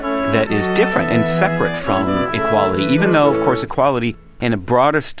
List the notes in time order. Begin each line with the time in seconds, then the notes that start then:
0.00 A3 C#4 E4 C#5
0.25 G#3
0.44 F#3 F#4 A4 D#5
0.91 E3 B3 E5
1.36 G#4
1.62 D5
1.81 A2 C#4 E4 C#5
2.05 B2 B3 D5
2.27 C#3 A3 E5
2.50 D3
2.73 E3 B4
2.96 G#3 D4
3.19 A2 E3 C#4 A4